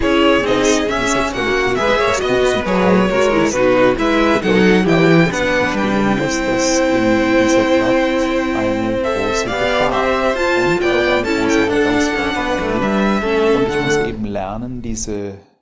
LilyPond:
<<
  \new Staff \with { instrumentName = "violin" } { \time 4/4 \tempo 4 = 136 cis''4 dis''4 e''4 fis''4 | e''4 dis''4 cis''2 | b'4 e''4 fis''4 g''4 | fis''4 g''2.~ |
g''1~ | g''8 e''4 f''4 e''4 a''8~ | a''8 g''4 a''8 g''8 fis''4.~ | fis''4 e''2 fis''4 | }
  \new Staff \with { instrumentName = "violin" } { \time 4/4 gis'2. fis'4 | b'8 cis''8 dis''8 b'4. ais'4 | fis'4 b'4 a'4 g'4 | b'2 c''2~ |
c''1~ | c''4. d''4 c''4.~ | c''8 d''4 a'2~ a'8 | b'2 a'2 | }
  \new Staff \with { instrumentName = "viola" } { \time 4/4 e'4 dis'4 cis'2 | gis'4 fis'4 gis'4 fis'8 e'8 | dis'4 e'4 dis'4 e'4 | d'2 e'2~ |
e'1~ | e'8 a'4 g'2 f'8~ | f'4. e'4 d'4.~ | d'2 cis'4 a4 | }
  \new Staff \with { instrumentName = "cello" } { \time 4/4 cis'4 c'4 cis'4 ais4 | gis8 ais8 b4 fis4 gis4 | b,4 gis4 fis4 e4 | b4 g4 c'2~ |
c'1~ | c'4. b4 c'4 f'8~ | f'8 b4 cis'4 d'4 cis'8 | b8 a8 g4 a4 d4 | }
>>